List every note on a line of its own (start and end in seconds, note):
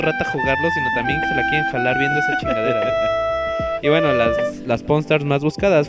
0.00 0.34 G5
0.36 1.03 A5
1.03 1.72 G5
1.73 2.42 F#5
2.42 3.80 E5
3.83 4.52 D5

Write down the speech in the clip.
rata jugarlo, sino también se la quieren jalar viendo esa chingadera, güey. Y bueno, las, las Stars más buscadas